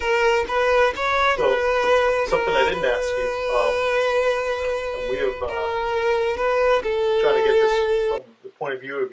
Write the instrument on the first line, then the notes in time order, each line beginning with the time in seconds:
violin
0.00 A#4
0.48 B4
0.96 C#5
1.36 B4
2.29 A#4
2.71 B4
5.48 A#4
6.36 B4
6.83 A4